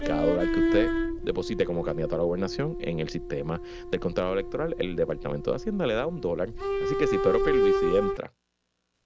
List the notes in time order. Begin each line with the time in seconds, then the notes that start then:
0.00 D4
0.38 E4
1.16 F4
6.60 G4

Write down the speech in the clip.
Cada dólar que usted deposite como candidato a la gobernación en el sistema del contrato electoral, el Departamento de Hacienda le da un dólar. Así que si Pedro Pierluisi entra